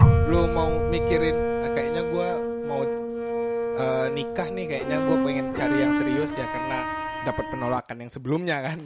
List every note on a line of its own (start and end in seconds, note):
0.00 4.80 A#3
4.81 5.55 C4
5.57 6.30 D4
6.30 7.78 D#4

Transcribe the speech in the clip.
lu mau mikirin ah, kayaknya gue mau eh, nikah nih kayaknya gue pengen cari yang serius ya karena dapat penolakan yang sebelumnya kan.